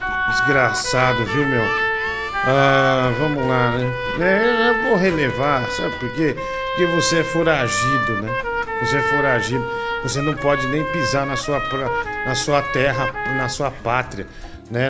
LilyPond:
\new Staff \with { instrumentName = "oboe" } { \time 4/4 \tempo 4 = 142 fis'2 b'4 a'4~ | a'4. g'8 fis'4 b'4 | ais'4 b'4 a'2 | b'2. c''4~ |
c''2 d''4. c''8 | ais'8 a'2 ais'4. | dis''8 cis''4 c''4 cis''8 dis''4 | ais'8 gis'4 cis''4 c''8 gis'4 | }